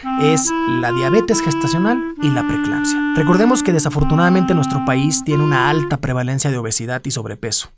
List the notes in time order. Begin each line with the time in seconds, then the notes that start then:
0.03 C4
0.44 E4
0.85 F4
1.28 E4
2.16 D4
3.97 C4
5.27 F4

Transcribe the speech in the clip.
es la diabetes gestacional y la preeclampsia. Recordemos que desafortunadamente nuestro país tiene una alta prevalencia de obesidad y sobrepeso.